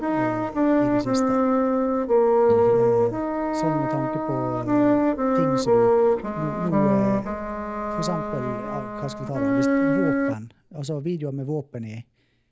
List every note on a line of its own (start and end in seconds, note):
0.00 0.52 D#4
0.54 1.04 D4
1.04 2.07 C4
2.07 3.10 A#3
3.10 4.65 D#4
4.65 5.16 D4
5.16 5.65 C4
5.65 6.16 A#3
6.23 6.70 G#3
6.70 7.22 G3
7.25 9.32 G#3
9.32 10.34 C#4